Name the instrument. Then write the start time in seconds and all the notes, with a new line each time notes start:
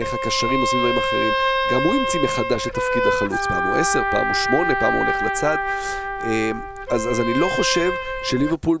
oboe
0.00 C5
2.73 B4
3.31 G4
6.87 C5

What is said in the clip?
איך הקשרים עושים דברים אחרים. גם הוא המציא מחדש את תפקיד החלוץ, פעם הוא עשר, פעם הוא שמונה, פעם הוא הולך לצד. אז, אז אני לא חושב שליברפול